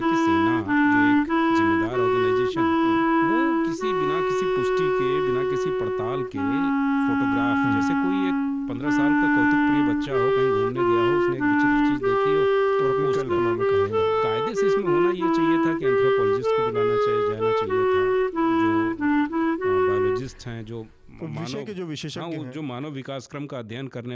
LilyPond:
\new Staff \with { instrumentName = "clarinet" } { \time 4/4 \tempo 4 = 95 e'4 d'4 e'4 fis'4 | e'2 fis'2~ | fis'2 cis'2~ | cis'2 d'2 |
g'4 f'4 d'4 g'4~ | g'4 f'8 g'8 a'4 g'8 f'8 | e'4 g'4 a'8 gis'4 a'8 | fis'4 e'4 d'8 e'8 fis'4 | }